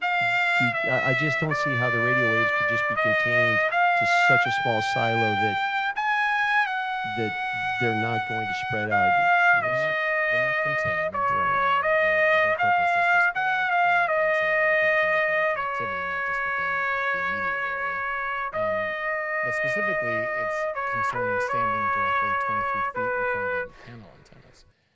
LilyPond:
\new Staff \with { instrumentName = "trumpet" } { \time 4/4 \tempo 4 = 81 f''4 e''4 d''2 | dis''4 f''4 g''2 | gis''4 fis''2. | f''4 dis''2 cis''4 |
dis''4 f''4 fis''8 f''8 dis''4~ | dis''4 cis''2.~ | cis''4 dis''2. | cis''8 b'8 cis''2 b'4 | }